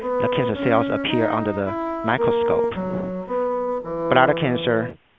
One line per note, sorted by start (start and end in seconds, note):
0.00 0.52 B3
0.52 1.07 C#4
1.07 1.62 D#4
1.65 2.17 E4
2.17 2.71 A#3
2.74 3.26 F#3
3.26 3.81 B3
3.84 4.90 E3